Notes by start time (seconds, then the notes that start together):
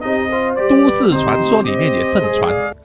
0.00 C4 D#4 G4 D#5
0.29 F4 C5
0.55 G3 G4 D5
0.83 B4
1.08 C4 D#4 G4 C5
1.62 G4 C5 D#5
2.19 G#3 G#4
2.47 D5 F5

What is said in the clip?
都市传说里面也盛传，